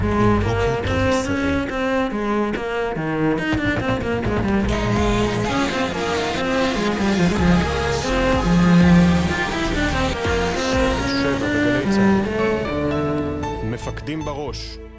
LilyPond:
\new Staff \with { instrumentName = "cello" } { \time 4/4 \tempo 4 = 142 gis4 ais4 c'4 cis'4 | c'4 gis4 ais4 dis4 | dis'8 d'8 c'8 ais8 gis8 g8 gis4~ | gis4 cis'8 c'8 ais4 c'4 |
gis8 g8 f16 gis16 f8 ais4 c'4 | f2 f'8 e'8 d'8 c'8 | ais4 c'4 cis'4 d'4 | g4 a4 d2 | }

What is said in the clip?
עם בוקר טוב ישראל. שבע בגלי צה"ל. מפקדים בראש.